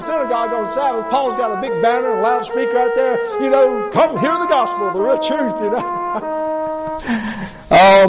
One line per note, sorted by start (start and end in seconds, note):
0.00 1.24 E4
1.26 1.66 F#4
1.66 2.04 A#4
2.04 2.45 A4
2.49 3.30 A#4
3.30 3.92 G#4
3.92 4.13 D#4
4.14 4.96 F4
4.96 5.78 D#4
5.78 6.19 F4
6.21 7.03 D#4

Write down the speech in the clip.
synagogue on Sabbath, Paul's got a big banner and loudspeaker out there, you know, come hear the gospel, the real truth, you know. oh